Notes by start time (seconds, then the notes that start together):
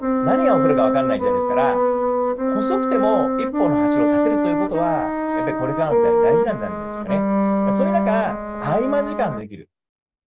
0.00 C4
1.18 B3
2.36 C4
3.51 D4
4.72 D#4
5.89 A#3
6.46 G#3
7.06 G3
8.25 G#3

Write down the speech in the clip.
何が起こるかわかんない時代ですから、細くても一本の柱を立てるということは、やっぱりこれからの時代大事なんじゃないですかね。そういう中、合間時間でできる。